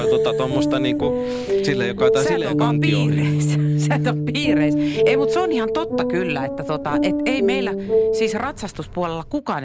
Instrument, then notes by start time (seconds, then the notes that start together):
tuba
0.00 A3
0.50 D4
0.99 B3
1.47 G3
1.98 A3
2.47 D3
4.43 D4
4.94 A3
5.89 B3
6.38 C#4
6.90 D4
7.37 G3
7.88 A3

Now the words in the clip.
on tota, tuommoista niin kuin, sille, joka on silleen piireissä. Sä et ole piireissä. Ei, mutta se on ihan totta kyllä, että tota, et ei meillä siis ratsastuspuolella kukaan